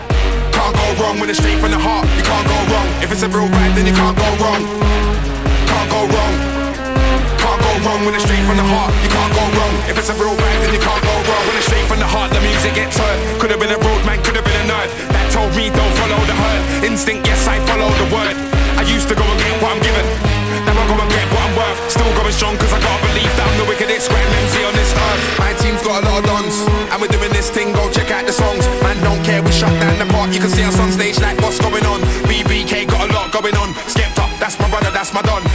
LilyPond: \new Staff \with { instrumentName = "cello" } { \time 4/4 \tempo 4 = 58 ais4 dis'4 cis'4 fis4 | gis4 cis4 cis'8 c'8 ais8 gis8 | g8 gis4 a4 ais4 c'8~ | c'8 a4 ais4 c'4 cis'8~ |
cis'8 c'4 cis'4 a4 gis8~ | gis8 ais4 b2~ b8~ | b8 ais8 gis4 ais4 b4 | e4 fis4 b,2 | }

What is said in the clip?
Can't go wrong when it's straight from the heart. You can't go wrong. If it's a real vibe, then you can't go wrong. Can't go wrong. Can't go wrong when it's straight from the heart. You can't go wrong. If it's a real vibe, then you can't go wrong. When it's straight from the heart, the music gets heard. Could have been a roadman, could have been a nerd. That told me don't follow the herd. Instinct, yes, I follow the word. I used to go and get what I'm given. Now I go and get what I'm worth. Still going strong, cause I gotta believe that I'm the wickedest grand MC on this earth. My team's got a lot of dons, and we're doing this thing. Go check out the songs. Man, don't care, we shut down the park. You can see us on stage like what's going on. BBK got a lot going on. Skepta, that's my brother, that's my don.